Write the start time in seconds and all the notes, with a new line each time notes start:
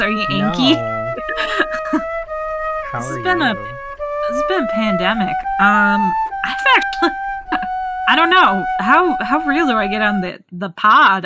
0.00 D#5
0.61 E5
1.15 D#5
1.96 E5
2.26 D#5
2.82 C#5
3.98 D5
4.55 E5
5.13 F#5
5.43 G5
5.72 A5
6.30 G5
7.44 F#5